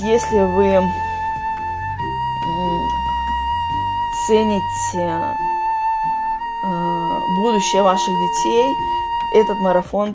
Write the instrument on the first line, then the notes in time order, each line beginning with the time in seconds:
flute
0.00 A5
1.97 A#5
4.92 A5
6.38 A#5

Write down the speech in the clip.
если вы цените будущее ваших детей, этот марафон